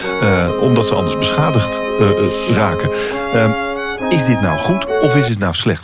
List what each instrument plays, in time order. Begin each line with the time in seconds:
0.00 tuba F#3, trombone C#4, horn A#4, violin F#5
0.45 tuba G#3, trombone C4, horn G#4, violin D#5
3.10 tuba C#4, trombone C#4, violin F5
3.76 violin F#5
3.97 tuba C4, trombone D#4, violin G#5
4.42 tuba C#4, trombone E4, horn C#5
4.87 tuba A3, trombone F#4, violin F#5